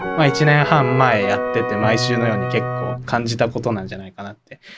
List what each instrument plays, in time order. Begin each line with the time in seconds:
0.00 tuba F#3, trombone C#4, horn A#4, trumpet F#5
0.58 tuba G#3, trombone G#4, horn B4, trumpet E5
0.91 tuba A#3
1.18 tuba B3, trombone F#4, trumpet D#5
1.81 tuba B2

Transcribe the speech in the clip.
まあ1年半前やってて毎週のように結構感じたことなんじゃないかなって